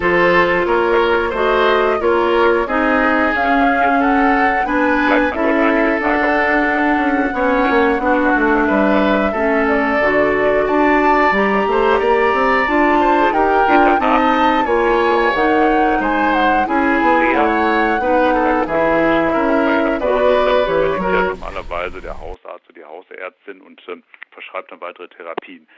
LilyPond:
<<
  \new Staff \with { instrumentName = "flute" } { \time 4/4 \tempo 4 = 90 c''4 cis''4 dis''4 cis''4 | dis''4 f''4 fis''4 gis''4 | e''4 fis''2.~ | fis''4 e''4. d''4. |
a''4 ais''2 a''4 | g''4 a''4 gis''4 fis''4 | gis''8 fis''8 gis''4 fis''2 | e''2 d''4 cis''4 | }
  \new Staff \with { instrumentName = "oboe" } { \time 4/4 a'4 ais'4 c''4 ais'4 | gis'2 a'4 b'4 | a'2. cis''4 | fis'4 b'4 a'2 |
d''4. c''8 d''4. c''8 | ais'4 dis''4 cis''2 | c''4 gis'4 cis''4 b'8 a'8 | gis'4 ais'4 b'4. ais'8 | }
  \new Staff \with { instrumentName = "clarinet" } { \time 4/4 f'2 fis'4 f'4 | dis'4 cis'2 d'4 | e'4 d'2 cis'4 | d'2 cis'4 fis'4~ |
fis'4 g'2 f'4 | g'8 f'8 dis'4 f'4 dis'4~ | dis'4 e'2 dis'4 | e'2 fis'4 g'8 fis'8 | }
  \new Staff \with { instrumentName = "bassoon" } { \time 4/4 f4 ais4 a4 ais4 | c'4 cis'2 b4 | cis'4 d'4. cis'8 b8 ais8 | b8 a8 g4 a4 d4 |
d'4 g8 a8 ais8 c'8 d'4 | dis'8 d'8 c'4 ais4 dis4 | gis4 cis'8 b8 a4 b4 | e4 cis'4 b4 e8 fis8 | }
>>